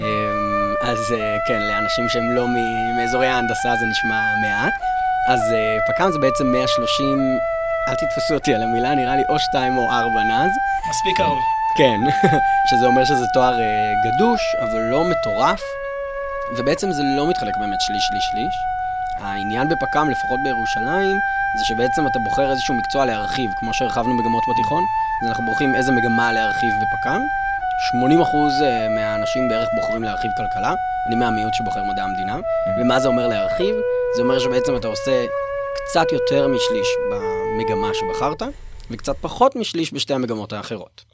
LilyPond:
\new Staff \with { instrumentName = "flute" } { \time 4/4 \tempo 4 = 50 d''4 e''4 fis''4 g''4 | fis''8 e''8 d''4 e''4 fis''4 | g''4 a''4 g''4 fis''4 | e''4 cis''4 fis''2 |
g''1 | a''4 g''2 fis''4 | e''4 fis''2 e''4 | b'4 cis''4 b'4 a'4 | }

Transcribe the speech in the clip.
אז כן, לאנשים שהם לא מאזורי ההנדסה זה נשמע מעט. אז פק"ם זה בעצם 130, אל תתפסו אותי על המילה, נראה לי או שתיים או ארבע נז. מספיק קרוב. כן, שזה אומר שזה תואר אה, גדוש, אבל לא מטורף, ובעצם זה לא מתחלק באמת שליש, שליש, שליש. העניין בפק"ם, לפחות בירושלים, זה שבעצם אתה בוחר איזשהו מקצוע להרחיב, כמו שהרחבנו מגמות בתיכון, אז אנחנו בוחרים איזה מגמה להרחיב בפק"ם. 80 אחוז אה, מהאנשים בערך בוחרים להרחיב כלכלה, אני מהמיעוט שבוחר מדע המדינה. ומה זה אומר להרחיב? זה אומר שבעצם אתה עושה קצת יותר משליש במגמה שבחרת, וקצת פחות משליש בשתי המגמות האחרות.